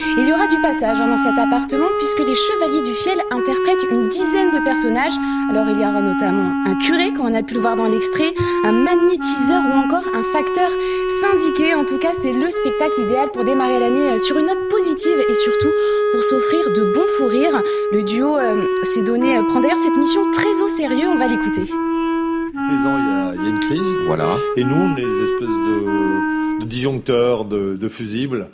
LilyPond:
\new Staff \with { instrumentName = "clarinet" } { \time 4/4 \tempo 4 = 72 dis'4 cis'4 gis'2 | fis'4 dis'4 cis'2~ | cis'4 fis'4 f'4 cis'4 | fis'2. gis'4 |
fis'2 gis'2~ | gis'2 fis'4 e'4~ | e'4 dis'4 e'4 cis'4 | dis'8 fis'8 gis'8 cis'8 fis'8 e'8 dis'4 | }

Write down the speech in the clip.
Il y aura du passage hein, dans cet appartement puisque les Chevaliers du Fiel interprètent une dizaine de personnages. Alors, il y aura notamment un curé, comme on a pu le voir dans l'extrait, un magnétiseur ou encore un facteur syndiqué. En tout cas, c'est le spectacle idéal pour démarrer l'année euh, sur une note positive et surtout pour s'offrir de bons fous rires. Le duo euh, s'est donné, euh, prend d'ailleurs cette mission très au sérieux. On va l'écouter les ans, il y, a, une crise. Voilà. Et nous, on est des espèces de, disjoncteurs, de, fusibles.